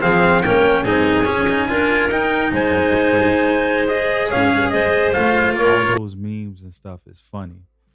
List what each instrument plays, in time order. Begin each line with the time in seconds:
0.00 double bass F3, cello C4, clarinet G#4, trumpet F5
0.42 double bass A#3, cello C#4, clarinet A#4, trumpet G5
0.82 double bass C4, cello D#4, clarinet G#4, trumpet G#5
1.24 cello C#4, double bass C#4
1.49 cello D#4
1.68 double bass D4, cello F4, clarinet A#4
2.09 double bass D#4, cello D#4, trumpet G5
2.52 double bass G#3, clarinet C5, trumpet G#5
3.87 cello G#4, trumpet D#5
4.30 double bass C#4, clarinet C#5, trumpet F5
4.69 double bass G#3, clarinet C5, trumpet D#5
5.13 double bass A3, cello F4, trumpet F5
5.53 double bass A#3, clarinet A#4, trumpet C#5